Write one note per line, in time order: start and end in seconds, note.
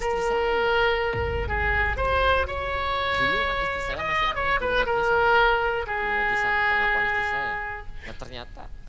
0.00 1.48 A#4
1.48 1.96 G#4
1.96 2.46 C5
2.47 3.97 C#5
3.97 4.35 D#5
4.35 4.60 C#5
4.60 4.85 B4
4.85 5.85 A#4
5.86 7.86 G#4